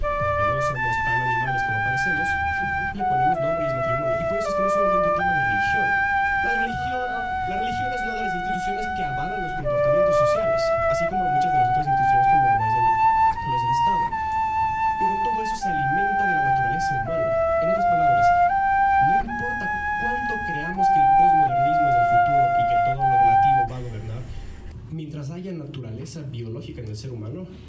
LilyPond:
\new Staff \with { instrumentName = "flute" } { \time 4/4 \tempo 4 = 81 d''4 a''4 g''2 | fis''8 e''4. d''4 g''4~ | g''4 fis''2.~ | fis''4 d''4 e''4 fis''4 |
g''4 a''4 ais''4 a''4~ | a''4 g''2 e''4 | f''4 g''4 gis''2 | g''4 f''2 g''4 | }